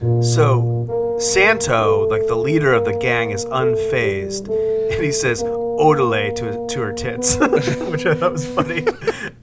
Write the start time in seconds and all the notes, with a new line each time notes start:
0.00 A#2
0.88 A#3
1.80 A3
2.69 A#3
3.58 A3
4.01 G3
4.47 A3
5.37 A#3
7.15 B3